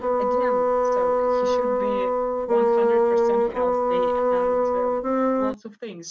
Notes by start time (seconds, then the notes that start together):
0.00 B3
2.47 A#3
3.53 B3
5.02 C4